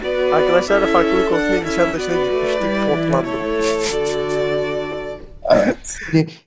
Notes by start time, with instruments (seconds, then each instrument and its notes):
0.00 cello B3, viola F#4, violin B4 D5
0.67 cello C#4, viola E4, violin A4 E5
1.29 viola D4, cello D4, violin F#5
1.63 cello C#4, viola E4, violin E5
1.94 cello B3, viola F#4, violin B4 D5
2.30 cello A3
2.59 cello G3, viola E4
2.91 cello E3
3.23 cello A3, violin A4 C#5
3.88 cello D3, viola F#4, violin D5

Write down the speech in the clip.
Arkadaşlarla farklılık olsun diye Nişantaşı'na gitmiştik. Fortlandım. Evet. Hani,